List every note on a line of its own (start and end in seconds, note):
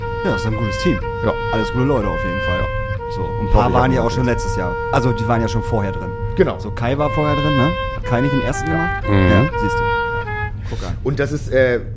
0.00 0.50 A#4
0.51 1.01 C5
1.01 2.00 A#4
2.00 2.98 C5
2.98 6.98 A#4
6.98 7.98 C5
8.03 8.51 B4
8.51 9.01 G4
9.03 9.51 C5
9.51 10.25 A#4
10.25 10.50 G#4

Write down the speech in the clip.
Ja, das ist ein gutes Team. Ja. Alles gute Leute auf jeden Fall. Ja. So, und ein Hoffe paar ich waren ja auch schon letztes Jahr. Also, die waren ja schon vorher drin. Genau. So, Kai war vorher drin, ne? Hat Kai nicht den ersten Ja. gemacht? Mhm. Ja, siehst du. Guck an. Und das ist äh,